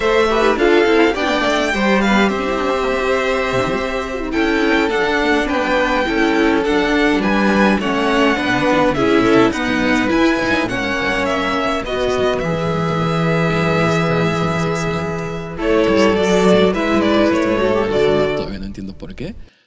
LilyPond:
<<
  \new Staff \with { instrumentName = "violin" } { \time 4/4 \tempo 4 = 104 e''4 f''4 g''4. f''8 | e''2.~ e''8 g''8~ | g''8 fis''4 g''2 fis''8~ | fis''8 gis''4 fis''2 e''8~ |
e''8 fis''4 gis''4 fis''4 e''8~ | e''8 dis''4 e''2~ e''8~ | e''2. cis''4 | d''4 e''8 d''8 cis''4 d''4 | }
  \new Staff \with { instrumentName = "violin" } { \time 4/4 c''8 b'8 a'4 d''4 c''8 b'8 | c''2.~ c''8 a'8~ | a'4. b'4 a'4.~ | a'8 b'4 cis''4 b'4 gis'8 |
a'8 b'2 cis''4.~ | cis''8 b'2.~ b'8~ | b'2. a'4~ | a'4 b'4. a'4. | }
  \new Staff \with { instrumentName = "viola" } { \time 4/4 a'8 g'8 f'8 e'8 d'4 g'4~ | g'2.~ g'8 e'8~ | e'8 d'2 e'4 d'8~ | d'4. cis'4 d'4 e'8~ |
e'8 b4 e'8 dis'8 cis'4.~ | cis'8 fis'4 gis'2~ gis'8~ | gis'2. e'4 | fis'4 e'4. fis'16 g'16 fis'4 | }
  \new Staff \with { instrumentName = "cello" } { \time 4/4 a4 d'8 c'8 b8 a8 g4 | c'2.~ c'8 cis'8~ | cis'8 d'4 b4 cis'4 d'8~ | d'8 g4 a4 b4 cis'8~ |
cis'8 dis'4 e'4 ais4.~ | ais8 b4 e2~ e8~ | e2. a8 g8 | fis4 gis4 a4 d4 | }
>>